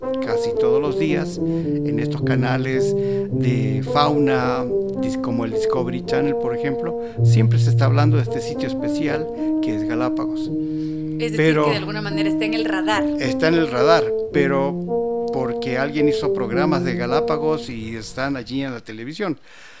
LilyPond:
\new Staff \with { instrumentName = "tuba" } { \time 4/4 \tempo 4 = 109 c'8 ais8 a8 g8 f8 e8 d4 | c4 g4 c4 b8 a8 | b8 g8 c'4 a8 f8 ais4~ | ais4 ais,2 ais8 c'8 |
d'8 ais8 dis'2 dis4~ | dis2 dis'4. d'8 | c'8 ais8 a4 f4 ais4~ | ais4 a8 g8 f4 ais4 | }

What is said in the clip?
casi todos los días en estos canales de fauna, como el Discovery Channel, por ejemplo, siempre se está hablando de este sitio especial que es Galápagos. Es decir, que de alguna manera está en el radar. Está en el radar, pero porque alguien hizo programas de Galápagos y están allí en la televisión,